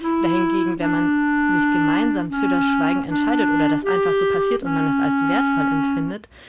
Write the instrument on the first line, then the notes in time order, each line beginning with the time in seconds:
clarinet
0.00 E4
0.78 D4
2.28 C#4
3.07 D4
3.83 G4
4.61 C#4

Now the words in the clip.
Dahingegen, wenn man sich gemeinsam für das Schweigen entscheidet oder das einfach so passiert und man es als wertvoll empfindet,